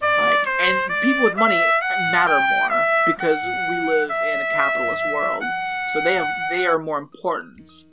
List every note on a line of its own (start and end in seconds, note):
0.01 0.45 D5
0.45 0.88 C5
0.88 1.33 D5
1.36 1.81 E5
1.81 2.26 F#5
2.26 2.69 G5
2.69 3.14 E5
3.19 4.08 F#5
4.08 5.40 E5
5.40 6.74 F#5